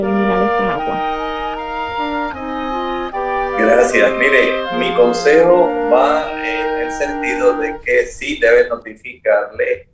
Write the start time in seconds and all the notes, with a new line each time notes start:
0.00 A#3 A#4 D5 F5
0.74 D#4 D#5 G5
1.17 G#5
1.54 F5 A#5
1.97 D4
2.32 C4 D#4 D#5 G#5
2.71 F4
3.11 B3 G4 D5 G5
3.52 F5
3.89 C4 C5 D#5
4.65 F3 G#4 F5
5.45 A#3 D4 A#4
6.21 D#3 D#4 G5
7.00 D4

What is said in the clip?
eliminar esa agua. Gracias. Mire, mi consejo va en el sentido de que sí debe notificarle